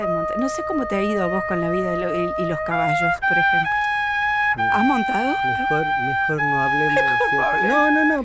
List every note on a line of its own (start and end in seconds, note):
0.00 2.70 D#5
2.70 3.16 F5
3.21 3.64 G5
3.64 4.55 G#5
4.57 6.37 G5
6.37 8.19 G#5